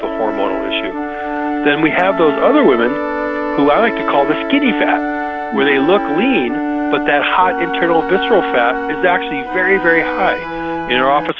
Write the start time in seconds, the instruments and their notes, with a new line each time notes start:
0.00 bassoon C#4, clarinet E4, oboe A4, flute E5
0.91 clarinet D4, bassoon D4, flute F#5
1.86 bassoon A3, clarinet C#4, flute E5
2.75 bassoon B3, clarinet D4, flute D5
3.70 bassoon C#4, clarinet E4, flute E5
4.60 clarinet D4, bassoon D4, flute F#5
5.52 bassoon C#4, clarinet E4, flute G5
6.45 bassoon D4, clarinet D4, flute F#5
7.38 bassoon A#3, clarinet C#4, oboe F#4
9.44 bassoon B3, clarinet D#4, oboe B4
10.37 bassoon E3, clarinet E4, flute G#5
10.88 clarinet D#4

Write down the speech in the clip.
a hormonal issue. Then we have those other women who I like to call the skinny fat, where they look lean, but that hot internal visceral fat is actually very, very high. In our office,